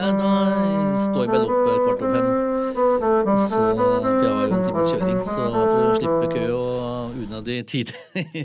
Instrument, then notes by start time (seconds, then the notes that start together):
bassoon
0.00 G3
1.25 A3
1.46 B3
2.00 C4
2.74 B3
3.00 A3
3.24 G3
3.49 A3
3.76 B3
4.01 C4
4.49 F#3
4.72 E3
4.99 F#3
5.25 G#3
5.51 A3
6.00 E3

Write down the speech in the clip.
da står jeg vel opp eh, kvart over fem. Og så, for jeg har jo en times kjøring, så for å slippe kø og unødig tid